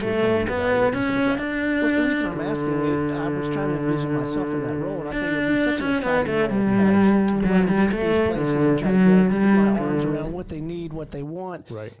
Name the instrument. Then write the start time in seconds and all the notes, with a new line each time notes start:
cello
0.00 A3
0.48 B3
0.93 C#4
1.37 D4
2.33 D3
5.11 D4
5.79 C#4
6.02 B3
6.26 A3
6.49 G3
7.44 F#3
7.67 G3
7.91 A3
8.34 D3
8.84 F#3
9.30 G3
9.78 D3